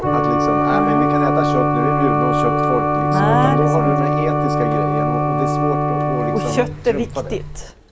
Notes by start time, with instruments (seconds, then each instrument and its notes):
0.00 tuba D3, trombone F#4, violin A4, flute D5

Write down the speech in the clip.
Att liksom, äh, men vi kan äta kött nu, vi är bjudna hos köttfolk. Liksom. Nej, Utan då har du sant. den etiska grejen och, och det är svårt att, Och liksom kött är trumfa det. viktigt.